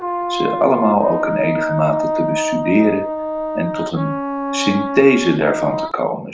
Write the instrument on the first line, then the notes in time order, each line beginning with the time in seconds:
trombone
0.00 F4
0.97 D#4
3.92 C#4
5.42 D#4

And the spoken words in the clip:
ze allemaal ook in enige mate te bestuderen en tot een synthese daarvan te komen.